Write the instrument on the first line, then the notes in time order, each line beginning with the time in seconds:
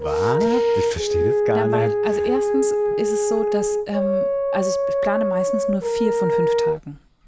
horn
0.00 A#4
0.95 G#4
3.91 C#5
5.82 A#4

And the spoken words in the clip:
Was? Ich verstehe das gar Ja, weil, nicht. also erstens ist es so, dass, ähm, also ich, plane meistens nur vier von fünf Tagen